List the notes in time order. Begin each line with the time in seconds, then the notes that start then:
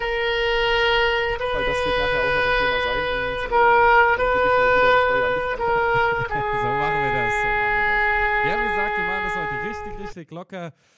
0.00 A#4
1.39 B4
3.50 A#4
4.17 B4
5.58 A#4
6.29 G#4